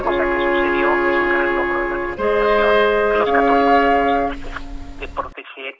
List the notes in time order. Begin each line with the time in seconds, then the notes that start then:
0.00 C#3 F4 G#4 C#5
2.17 G#3 G#4 C5 D#5
3.25 C#4 C#5 F5